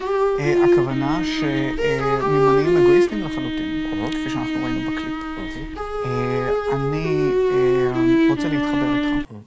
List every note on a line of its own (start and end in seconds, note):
0.00 0.43 G4
0.44 0.88 F4
0.89 1.78 D#4
1.78 1.99 A#4
1.99 2.20 G#4
2.20 2.64 G4
2.64 3.08 F4
3.09 5.74 D#4
5.76 7.04 G#4
7.04 7.92 F#4
7.95 8.36 E4
8.36 9.24 D4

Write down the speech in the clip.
אה, הכוונה שממניעים אגואיסטים לחלוטין, כפי שאנחנו ראינו בקליפ. אה, אני אה, רוצה להתחבר איתך,